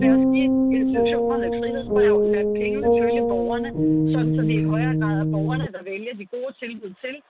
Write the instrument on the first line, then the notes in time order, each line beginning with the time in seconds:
tuba
0.00 C4
0.93 A#3
1.88 G#3
2.82 A#3
3.74 D#3